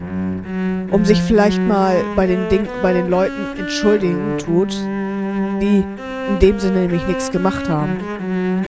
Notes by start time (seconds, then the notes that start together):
0.00 F#2
0.43 F#3
0.90 F3
1.36 F#3
1.78 G#3
2.23 A3
2.65 B3
3.14 C#4
3.56 D4
4.00 D3
4.46 G3
5.97 C4
6.45 A#3
6.91 C4
7.34 C#4
7.79 F#3
7.99 G#3
8.19 F#3